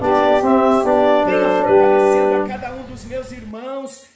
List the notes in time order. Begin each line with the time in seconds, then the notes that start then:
0.00 B3 D4 G4 D5
0.41 C4 E5
0.84 B3 D4 D5
1.25 F#3 A4 C5
1.64 G3 G4 B4